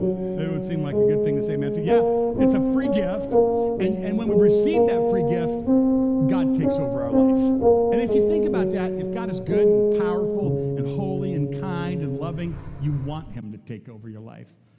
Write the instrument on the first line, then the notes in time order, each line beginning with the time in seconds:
tuba
0.00 F#3
0.90 G#3
1.87 A#3
2.38 C4
2.82 C#4
3.31 A#3
3.77 F#3
4.26 G#3
4.73 A#3
5.66 C4
6.62 C#4
7.12 C4
7.61 A#3
8.07 G#3
8.52 F#3
9.49 G#3
10.43 C#3